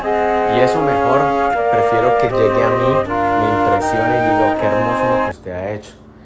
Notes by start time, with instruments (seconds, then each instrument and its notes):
0.00 cello C4, trombone G#4, saxophone D#5, flute F#5
0.76 cello C#4, saxophone C#5, flute F5
1.53 cello A#3, trombone A#4, saxophone D5
2.29 cello C4, trombone G4, saxophone C5, flute D#5
3.04 cello D4, trombone F4, saxophone A#4, flute F5
3.79 trombone D#4, cello D#4, flute G5
4.56 cello C4, saxophone C5, flute G#5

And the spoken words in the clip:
Y eso mejor prefiero que llegue a mí, me impresione y diga, oh, qué hermoso lo que usted ha hecho.